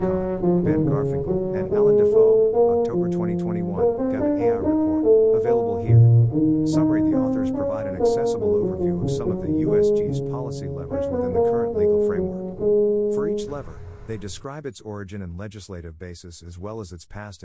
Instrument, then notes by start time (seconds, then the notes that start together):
tuba
0.00 F#3
0.42 F3
0.64 D#3
0.84 C#3
1.27 F#3
1.70 G#3
2.11 A3
2.53 A#3
2.91 F3
3.76 A#3
3.97 C4
4.19 D4
4.39 A#3
4.63 D#4
5.03 A3
5.44 A#3
5.87 A#2
6.32 D#3
6.72 D#4
7.12 C4
7.54 C#4
7.99 A#3
8.40 G#3
8.62 F#3
8.79 F3
9.01 C#3
9.24 F#3
9.44 D#3
9.65 G#3
10.06 C#3
10.90 C#4
11.11 B3
11.33 A#3
11.73 G#3
12.15 F#3
12.60 G#3